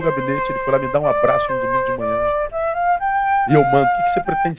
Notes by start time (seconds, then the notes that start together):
0.00 C5
1.02 D5
1.48 C5
1.98 D5
2.51 E5
2.74 F5
2.99 G5
3.48 F5
4.25 G5